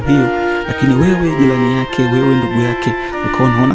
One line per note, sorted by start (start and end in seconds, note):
0.00 0.65 D4
0.00 0.65 F4
0.00 1.24 A#4
0.00 0.63 F5
0.63 0.93 D#4
0.63 1.27 D#4
0.63 0.94 G5
0.93 1.23 F4
0.93 1.28 G#5
1.23 1.88 E4
1.23 1.85 G4
1.23 3.11 C5
1.23 1.88 A#5
1.88 3.72 F4
1.88 2.49 F4
1.88 2.19 A5
2.19 2.49 A#5
2.49 3.11 E4
2.49 3.10 A5
3.10 3.72 D4
3.10 3.72 D5
3.10 3.72 A#5